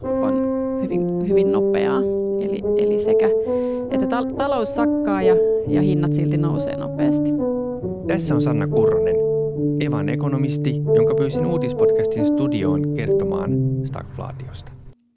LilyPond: \new Staff \with { instrumentName = "tuba" } { \time 4/4 \tempo 4 = 138 c'2 f4 g4~ | g2 gis4 a4 | b4 c'4 cis'4 d'4 | a4 d2 cis'4 |
d'4 b4 fis8 e8 d4 | a2 d2~ | d4 a4 b4 a4 | d'4 d4 g4 c4 | }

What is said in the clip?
on hyvin, hyvin nopeaa. Eli, eli sekä, että ta- talous sakkaa ja, ja hinnat silti nousee nopeasti. Tässä on Sanna Kurronen, Evan ekonomisti, jonka pyysin uutispodcastin studioon kertomaan stagflaatiosta.